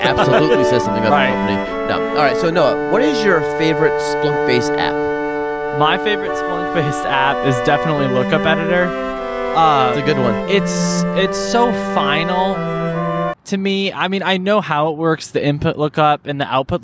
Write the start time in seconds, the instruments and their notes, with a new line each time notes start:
0.00 cello B3, trombone D4, viola F#4, clarinet D5
0.45 cello A3
0.82 cello G3, viola B4, clarinet E5
1.66 cello A3, trombone C#4, viola A4
2.52 cello D3, trombone D4, clarinet F#5
6.24 cello D4, trombone F#4, clarinet D5
7.09 cello B3, viola B4
7.95 cello G3, trombone G4
8.74 cello C4, viola C5, clarinet E5
9.17 cello B3
9.59 cello A3, trombone A4
10.02 cello G3
10.44 cello F3, clarinet D5
11.25 cello G3, trombone G4, viola B4
12.52 cello E3, clarinet E5
12.92 trombone F4, clarinet D5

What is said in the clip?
us. absolutely says something about Right. the company. No. All right. So Noah, what is your favorite Splunk based app? My favorite Splunk based app is definitely Lookup Editor. Uh, It's a good one. it's it's so final to me, I mean, I know how it works, the input lookup and the output